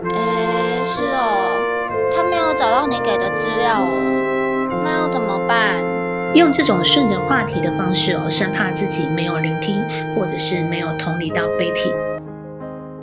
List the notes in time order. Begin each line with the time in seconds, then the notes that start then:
0.00 F3 F4 A4 C5
0.95 A#3 A#4 D5
1.89 A3 C5
2.83 A#3 A#4 D5
3.29 A4
3.73 C4 G4 E5
4.69 F3 A4 F5
6.56 D3 F4 A#4
7.51 D#3 D#4 G5
11.27 G#3 C5 D#5